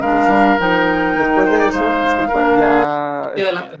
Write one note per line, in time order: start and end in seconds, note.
0.00 0.27 G#3
0.00 0.59 D4
0.00 1.43 A#4
0.00 0.58 F5
0.27 0.56 G3
0.59 1.16 F3
0.59 2.30 D#4
0.59 1.73 G5
1.16 1.72 D#3
1.45 1.59 C5
1.59 1.71 D5
1.71 2.30 G#3
1.71 2.28 C5
1.71 2.85 F5
2.28 2.85 A#3
2.28 2.85 D4
2.28 2.56 A#4
2.61 2.85 G#4